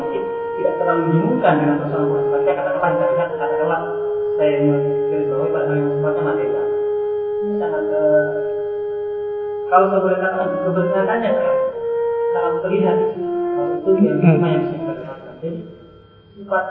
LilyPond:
\new Staff \with { instrumentName = "horn" } { \time 4/4 \tempo 4 = 128 ais'1 | gis'4. cis''8 c''4 ais'4 | gis'1~ | gis'1~ |
gis'1~ | gis'2 cis''4 c''8 ais'8 | c''4 ais'2 a'4 | f'4. e'8 f'4. e'8 | }